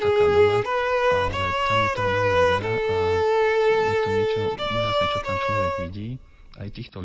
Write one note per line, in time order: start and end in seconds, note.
0.00 0.64 G#4
0.64 1.30 B4
1.32 1.95 C#5
1.95 2.60 B4
2.62 4.57 A4
4.58 5.23 D5
5.24 5.89 C#5